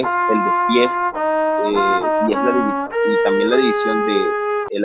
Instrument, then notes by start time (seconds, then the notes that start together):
trombone
0.03 F4
1.14 D#4
1.75 F4
2.01 D#4
2.32 C#4
2.91 A#4
3.50 G#4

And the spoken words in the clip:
es el despiece eh, y es la y también la división de el